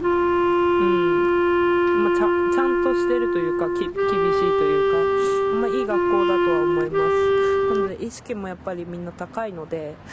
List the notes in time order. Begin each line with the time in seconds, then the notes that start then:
0.00 F4
3.94 G4
5.89 F4
6.90 G4